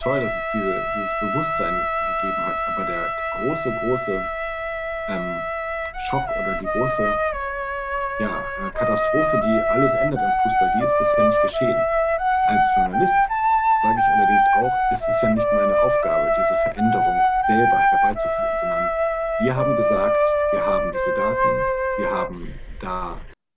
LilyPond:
\new Staff \with { instrumentName = "flute" } { \time 4/4 \tempo 4 = 86 e''1~ | e''1~ | e''8 fis''8 e''8 dis''4 cis''4.~ | cis''8 dis''4 e''4 fis''4 d''8~ |
d''8 e''4 fis''4 g''8 a''4 | g''4 fis''8 e''8 d''4 e''4 | fis''4 g''4 e''2 | d''2 c''2 | }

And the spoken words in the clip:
toll, dass es diese, dieses Bewusstsein gegeben hat. Aber der, der große, große ähm, Schock oder die große ja, äh, Katastrophe, die alles ändert im Fußball, die ist bisher nicht geschehen. Als Journalist sage ich allerdings auch, ist es ja nicht meine Aufgabe, diese Veränderung selber herbeizuführen, sondern wir haben gesagt, wir haben diese Daten, wir haben da